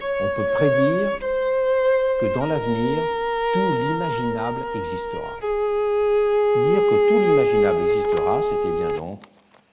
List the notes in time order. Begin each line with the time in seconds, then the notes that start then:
0.00 C#5
1.21 C5
2.40 A#4
5.40 G#4